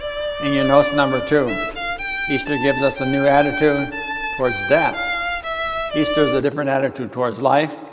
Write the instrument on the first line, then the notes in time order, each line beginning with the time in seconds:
violin
0.00 D5
1.46 E5
1.75 F5
1.98 G5
2.45 A5
2.95 G5
3.91 A5
4.44 G5
4.92 F5
5.43 E5
5.90 D5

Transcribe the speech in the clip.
In your notes number two, Easter gives us a new attitude towards death. Easter is a different attitude towards life,